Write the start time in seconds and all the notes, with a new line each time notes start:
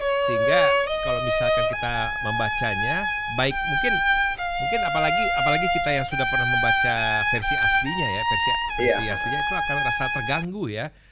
0.00 C#5
0.87 D#5
1.72 G#5
3.49 G5
4.37 F5
6.10 G5
6.95 G#5
7.42 G5
7.85 A#5
8.69 G#5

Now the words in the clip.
sehingga kalau misalkan kita membacanya baik mungkin Mungkin apalagi apalagi kita yang sudah pernah membaca versi aslinya ya, versi versi Iya. aslinya itu akan rasa terganggu ya.